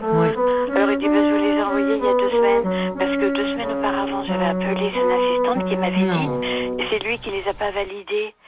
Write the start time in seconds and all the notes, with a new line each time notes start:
0.00 A3
0.34 B3
0.67 C#4
1.01 D4
1.65 C#4
1.98 B3
2.30 A#3
2.63 F#3
2.94 C#4
3.60 C#3
4.26 F#3
4.92 B3
5.54 F#3
6.23 B2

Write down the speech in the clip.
Oui. Alors il dit, ben, je vous les ai envoyés il y a deux semaines, parce que deux semaines auparavant, j'avais appelé son assistante qui m'avait dit, c'est lui qui les a pas validés.